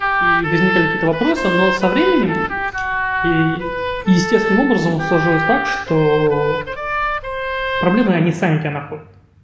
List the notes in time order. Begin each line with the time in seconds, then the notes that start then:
0.00 G4
0.42 A4
1.12 B4
1.35 C5
1.80 B4
2.27 A4
2.49 G4
2.72 F#4
3.59 B4
4.04 A4
4.98 G4
5.86 C5
6.30 B4
6.66 C5
6.75 D5
7.22 C5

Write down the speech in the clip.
И возникали какие-то вопросы, но со временем и естественным образом сложилось так, что проблемы они сами тебя находят.